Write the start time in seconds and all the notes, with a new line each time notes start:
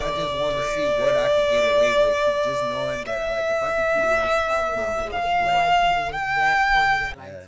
0.00 D5
3.06 E5
5.11 F5
6.12 G5